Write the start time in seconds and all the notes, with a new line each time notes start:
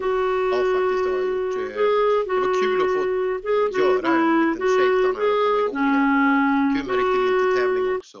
0.00 F#4
1.74 G#4
2.25 F#4
3.42 G#4
3.70 F#4
4.01 E4
4.56 F#4
5.16 G#4
5.71 C#4
6.85 F#4